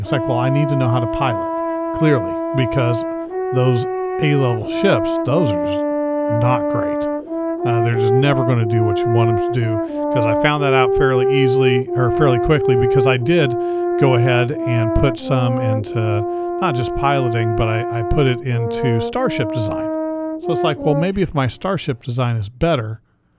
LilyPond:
\new Staff \with { instrumentName = "horn" } { \time 4/4 \tempo 4 = 91 e'1~ | e'4 fis'2 e'4 | d'2. e'8 f'8 | g'8 e'8 f'4. e'8 d'4 |
g'2 f'4 g'4 | f'2 e'4 c'4 | f'1 | ais4 dis'2 f'8 cis'8 | }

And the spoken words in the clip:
It's like, well, I need to know how to pilot clearly because those A level ships, those are just not great. Uh, they're just never going to do what you want them to do because I found that out fairly easily or fairly quickly because I did go ahead and put some into not just piloting, but I, I put it into starship design. So it's like, well, maybe if my starship design is better,